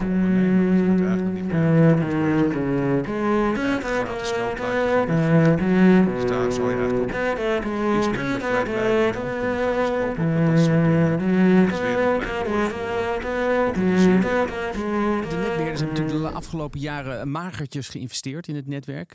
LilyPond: \new Staff \with { instrumentName = "cello" } { \time 4/4 \tempo 4 = 118 fis2. e4 | dis4 cis4 gis4 cis'8 b8 | ais4 b4 e4 fis4 | b,2 b8 a8 gis4 |
cis'8 b8 a4 b2 | e2 fis4 b4 | ais8 gis8 ais4 b4 fis4 | b8 ais8 gis4 ais4 dis4 | }